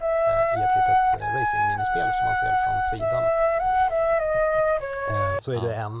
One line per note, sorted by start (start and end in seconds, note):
0.00 0.55 E5
0.55 1.15 F#5
1.20 1.76 G#5
1.76 2.96 F#5
2.99 3.59 E5
3.59 3.89 F#5
3.89 4.19 E5
4.19 4.79 D#5
4.80 5.39 C#5